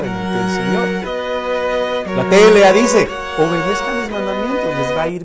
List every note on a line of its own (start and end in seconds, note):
0.00 1.02 F#3
0.00 5.10 F#4
0.00 1.02 A#4
0.00 1.05 F#5
1.02 2.05 B3
1.02 2.04 B4
1.02 2.06 D#5
2.05 2.54 F#3
2.05 2.58 A#4
2.05 3.08 C#5
2.54 3.05 G#3
2.54 3.06 B4
3.06 4.08 A#3
3.06 4.08 C#5
3.06 4.10 F#5
4.10 5.10 B3
4.10 5.10 B4
4.10 5.10 D#5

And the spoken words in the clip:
delante del Señor. La TLA dice, obedezca mis mandamientos, les va a ir